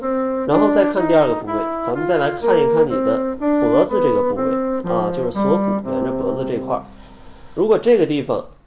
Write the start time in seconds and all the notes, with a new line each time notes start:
0.00 C4
0.50 D4
0.95 D#4
1.47 E4
1.94 F4
2.41 A#3
2.87 C4
3.40 D4
3.88 B3
4.35 C4
4.83 F3
5.34 G3
5.82 C3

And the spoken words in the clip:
然后再看第二个部位，咱们再来看一看你的。脖子这个部位啊，就是锁骨连着脖子这块儿，如果这个地方